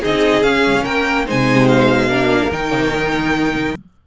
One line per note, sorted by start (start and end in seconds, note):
0.00 0.43 C4
0.00 0.43 D#4
0.00 0.83 G#4
0.00 0.42 D#5
0.42 0.85 C#4
0.42 1.26 C#4
0.42 0.84 F5
0.83 1.27 A#3
0.83 1.24 A#4
0.83 1.26 G5
1.26 2.10 G#3
1.26 2.08 D#4
1.26 2.09 C5
1.26 1.67 G#5
1.67 2.51 F5
2.08 2.51 A#3
2.08 2.49 D4
2.08 3.75 A#4
2.51 3.76 D#3
2.51 3.76 D#4
2.51 3.76 G5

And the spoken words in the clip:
Саудитска Арабия. Да. Но а,